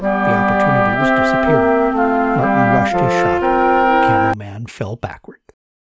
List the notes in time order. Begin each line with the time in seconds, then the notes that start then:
0.00 G3 B3 G4 D5
0.95 C4 E5
1.44 A#3
1.91 A3 F4 F5
2.41 G3 G4
2.90 F3 F4 A4
3.39 C4 A#4 G5
3.86 E4